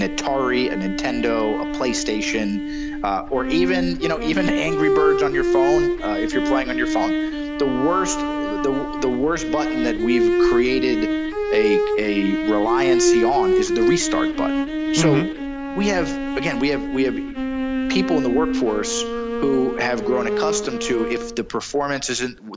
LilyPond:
\new Staff \with { instrumentName = "viola" } { \time 4/4 \tempo 4 = 90 d'1~ | d'4 c'4 g'16 ais16 d'8 g'4 | f'4 dis'8 d'8 dis'4 d'4~ | d'2 dis'4 f'4 |
dis'4 gis'4 dis'4 f'4 | fis'8 f'8 dis'8 cis'8 dis'4 cis'4~ | cis'2 c'2 | ais2 gis4 ais4 | }